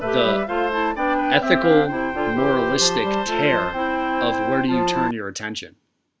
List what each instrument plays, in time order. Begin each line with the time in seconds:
0.00 bassoon A3, clarinet G4, oboe B4, flute E5
0.23 bassoon G3
0.46 bassoon A3, clarinet F4, oboe C5, flute F5
0.71 clarinet E4, flute A5
0.95 bassoon B3, clarinet D4, oboe D5, flute G5
1.17 oboe B4
1.37 clarinet C4, bassoon C4, oboe G4, flute E5
1.62 clarinet D4, flute F5
1.84 bassoon C3, clarinet E4, oboe C5, flute G5
2.13 bassoon D3, clarinet F4
2.33 bassoon E3, clarinet G4
2.79 bassoon F3, flute A5
3.03 bassoon G3
3.26 bassoon A3, clarinet F4
3.50 bassoon F3
3.72 bassoon C4, clarinet E4, flute G5
4.66 bassoon F3, clarinet F4, flute A5
4.90 clarinet E4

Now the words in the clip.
the ethical, moralistic tear of where do you turn your attention?